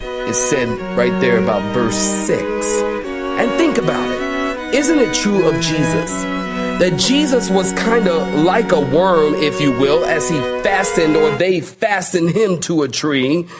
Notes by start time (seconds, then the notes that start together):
0.00 B3 F#4 B4 D#5
0.77 F#3 A#4 C#5
1.51 G3 D#4 D#5
2.26 G#3 G#4 B4
3.02 A#3 C#4 F#4 C#5
3.79 B3 D#5
4.17 C#4 E5
4.55 D#4 B4 F#5
5.33 E3 E4 G#5
5.66 D#4
6.06 F#3 C#4 E5
6.44 B3
6.83 C#4 A#4 F#5
9.12 F#4 C#5
9.85 B4 D#5
9.91 B3
10.63 A#3 G#4 F5
11.02 G#3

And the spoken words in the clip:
It said right there about verse 6. And think about it. Isn't it true of Jesus? That Jesus was kind of like a worm, if you will, as he fastened or they fastened him to a tree.